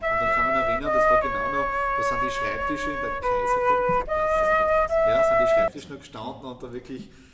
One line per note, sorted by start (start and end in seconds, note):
0.01 0.82 E5
0.83 1.21 D#5
1.21 3.22 C#5
3.22 4.03 B4
4.07 4.88 D#5
4.88 5.68 E5